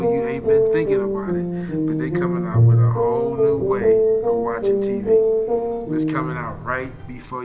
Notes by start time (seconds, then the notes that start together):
0.00 A#3
0.44 A3
0.85 G3
1.26 F3
1.68 D#3
2.10 F3
2.52 A#2
2.95 A#3
3.35 A3
3.59 G3
3.81 A3
4.23 A#3
4.61 G3
5.05 A3
5.47 A#3
5.86 D#3